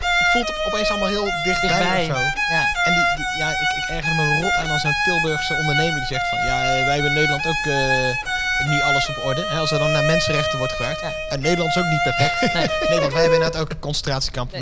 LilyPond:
\new Staff \with { instrumentName = "violin" } { \time 4/4 \tempo 4 = 142 f''4 dis''2 f''4~ | f''4 g''8 gis''4 f''4 fis''8~ | fis''4. gis''4 f''8 fis''8 gis''8~ | gis''8 fis''2 f''4.~ |
f''8 fis''4 gis''2 fis''8~ | fis''8 f''4 dis''2~ dis''8~ | dis''2. f''4~ | f''2 dis''8. cis''16 b'4 | }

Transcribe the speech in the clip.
Het voelt op, opeens allemaal heel dichtbij, dichtbij. of zo. Ja, En die, die, ja, ik, ik erger me rot aan als zo'n Tilburgse ondernemer die zegt van... ja, eh, wij hebben in Nederland ook eh, niet alles op orde. Hè, als er dan naar mensenrechten wordt gevraagd. Ja. En Nederland is ook niet perfect. Nee. nee, want wij hebben inderdaad ook een concentratiekamp Nee.